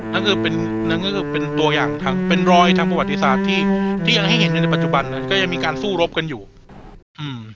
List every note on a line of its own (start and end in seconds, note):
0.00 1.00 A2
1.02 2.00 D3
2.00 3.00 F#3
3.00 3.98 G3
3.98 4.98 E3
5.01 6.01 C3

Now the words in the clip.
นั่นคือเป็นนั่นก็คือเป็นตัวอย่างทางเป็นรอยทางประวัติศาสตร์ที่ที่ยังให้เห็นอยู่ในปัจจุบันนะก็ยังมีการสู้รบกันอยู่อืม